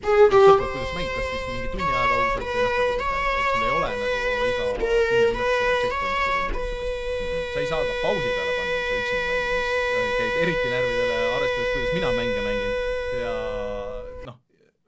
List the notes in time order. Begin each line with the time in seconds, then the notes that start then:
0.03 G#4
0.31 G4
0.59 C5
1.78 C#5
2.40 B4
2.99 C#5
3.86 B4
4.80 A#4
5.34 B4
5.90 C#5
6.53 B4